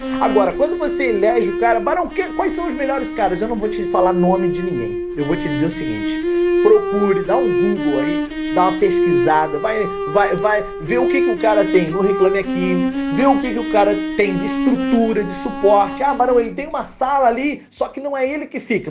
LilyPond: \new Staff \with { instrumentName = "viola" } { \time 4/4 \tempo 4 = 116 c'4 f'2. | dis'2. f'4~ | f'2 d'4 dis'4 | f'4 g'4 f'4 d'4 |
dis'4 f'4 g'2~ | g'4 f'4 dis'4 g'4 | c'4 cis'4 dis'4. cis'8~ | cis'8 c'8 cis'2. | }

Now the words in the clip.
Agora, quando você elege o cara, Barão, que, quais são os melhores caras? Eu não vou te falar nome de ninguém. Eu vou te dizer o seguinte: procure, dá um Google aí dá uma pesquisada, vai, vai, vai ver o que, que o cara tem no Reclame Aqui, ver o que, que o cara tem de estrutura, de suporte. Ah, Barão, ele tem uma sala ali, só que não é ele que fica.